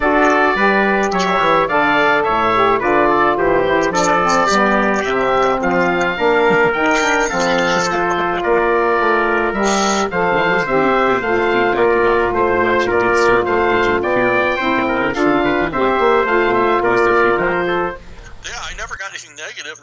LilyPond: <<
  \new Staff \with { instrumentName = "oboe" } { \time 4/4 \tempo 4 = 107 d''2 e''4 f''4 | e''4 d''4 c''4 d''4~ | d''4 e''4 f''2 | g''4 f''4 c''4 d''4~ |
d''4 e''4 f''4 e''4 | f''4 d''4 c''4 d''4 | f''4 g''2 f''4 | e''4 f''8 e''8 d''4 c''4 | }
  \new Staff \with { instrumentName = "trumpet" } { \time 4/4 a'4 b'4 cis''4 d''4 | cis''4 b'8 a'8 g'4 a'4 | g'2 f'4 ais'4~ | ais'4 a'2 ais'4~ |
ais'2 c''2~ | c''4 ais'4 c''4 ais'4 | c''4 d''4 c''8 ais'8 a'8 b'8 | c''2 ais'4. a'8 | }
  \new Staff \with { instrumentName = "saxophone" } { \time 4/4 fis'4 g'2 a'4~ | a'8 g'8 f'4. e'8 d'8 c'8 | b4 c'2 d'4 | dis'8 d'8 c'4 f'2~ |
f'4 g'4 a'4 g'4 | f'1~ | f'2 e'4 f'4 | g'4 f'2. | }
  \new Staff \with { instrumentName = "bassoon" } { \time 4/4 d'4 g4 fis8 e8 d4 | a,4 d4 e4 f4 | g4 c4 f4 ais4 | dis4 f2 ais4 |
a4 g4 f4 c'4 | a4 ais4 a4 ais4 | a4 b4 c'4 d'4 | c'8 ais8 a4 ais4 f4 | }
>>